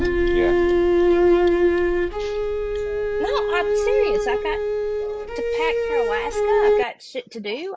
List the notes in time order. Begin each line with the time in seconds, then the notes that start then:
0.00 F4
2.11 G#4
5.27 A#4
6.32 G#4